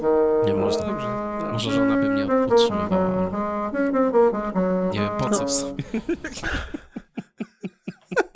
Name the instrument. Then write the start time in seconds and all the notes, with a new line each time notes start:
bassoon
0.00 D#3
0.86 G#3
1.65 C#4
2.27 C4
2.49 A#3
2.69 G#3
2.89 F#3
3.31 G#3
3.72 C#4
3.92 C4
4.12 A#3
4.32 G#3
4.54 F#3
4.95 G#3
5.34 C#3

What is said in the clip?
Nie no można. Dobrze, dobrze. Może żona by mnie utrzymywała, ale nie wiem po co w sobie.